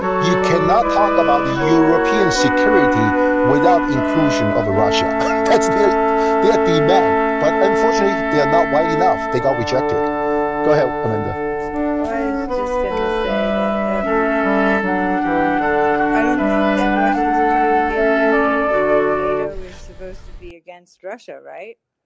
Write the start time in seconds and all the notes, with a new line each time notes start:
0.00 F#3 F#4 A4 C#5
0.40 D5
0.79 G#3 E4 B4
1.54 A#3 F#4 C#5
2.34 B3 D4 B4
3.88 G#3 B4
3.94 E5
4.67 A3 C#4 A4
9.37 D3 D4 F#5
11.72 D4
12.08 C#4
12.47 B3 B4
12.89 A3
13.26 G3 E5
14.02 A3 C#4 A4
14.43 G3
14.81 F#3 D4 F#5
15.22 E3 G4
15.57 D3 A4
15.98 F#4
16.37 G3 B4 E5
16.78 F#5
16.95 G5
17.14 A3 A4 F#5
17.95 C#4 E5
18.31 D5
18.70 D3 F#4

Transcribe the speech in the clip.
you cannot talk about European security without inclusion of Russia. That's their, their demand. But unfortunately, they are not white enough. They got rejected. Go ahead, Amanda. I was just going to say that um, it, I don't think that Russia is trying to get in NATO. NATO is supposed to be against Russia, right?